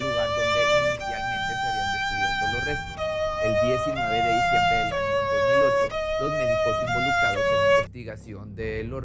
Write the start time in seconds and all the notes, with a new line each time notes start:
0.00 D5
1.00 G5
2.97 D#5
3.95 F5
4.91 C#5
5.90 D#5
6.86 F5
7.35 C#5